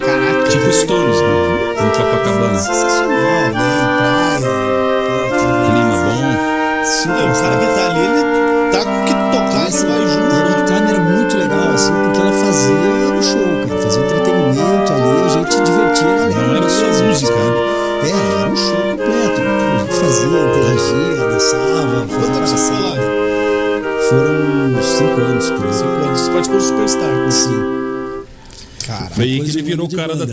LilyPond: <<
  \new Staff \with { instrumentName = "clarinet" } { \time 4/4 \tempo 4 = 68 c''4 d''4 e''4 f''8 a''8 | g''4 dis''4 f''4 g''4 | f''2 e''4 d''4~ | d''8 c''8 ais'8 b'4. c''8 d''8~ |
d''8 dis''4 f''4 dis''4 d''8~ | d''8 dis''8 d''8 c''4 cis''8 c''8 ais'8~ | ais'4 gis'4 c''4 ais'4 | c''8 ais'8 gis'4 g'2 | }
  \new Staff \with { instrumentName = "violin" } { \time 4/4 g'8 a'8 ais'2 c''4 | d''4 c''4. ais'4. | c''4 ais'2 a'4~ | a'4 g'2~ g'8 a'8~ |
a'8 g'4 f'8 ais'4 a'8 ais'8~ | ais'4. gis'8 ais'8 gis'4. | g'4 dis'4 gis'4 g'4~ | g'4. f'8 e'2 | }
  \new Staff \with { instrumentName = "clarinet" } { \time 4/4 dis'4 f'4 g'4 f'8 e'8 | d'4 g'4 f'4 dis'4~ | dis'4 d'4 c'4 d'4~ | d'1 |
c'8 ais8 c'8 d'4 dis'4 f'8~ | f'8 g'8 f'8 dis'4 f'4. | dis'8 cis'8 c'4 dis'4. cis'8 | c'1 | }
  \new Staff \with { instrumentName = "bassoon" } { \time 4/4 c'4 ais4 a8 g8 a4 | b4 c'4 d'4 dis'4 | a4 ais4 g4 fis4~ | fis4 g2~ g8 fis8~ |
fis8 g8 a8 ais4 c'4 ais8 | gis8 g4 gis8 g8 f8 dis8 cis8 | dis4 gis,4 gis4 dis4 | e4 f4 c2 | }
>>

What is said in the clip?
Caraca. Tipo Stones na- em Copacabana. Sensacional, né? E praia, pô, aquela Clima assim, bom. Super É, o astral. cara que tá ali, ele tá com o que tocar, E, ele assim, vai junto. E a Big Time era muito legal, pô. assim, porque ela fazia o show, cara. Fazia entretenimento ali, a gente divertia a galera. Não era só mesmo, música, sabe? Era, não era um show completo. Pô, a gente fazia, interagia, dançava, fazia tempo você ficou lá? palhaçada. Foram uns cinco anos por aí. Cinco anos. Você participou do Superstar, pô. Sim. Cara. Foi aí que ele virou o cara da banda.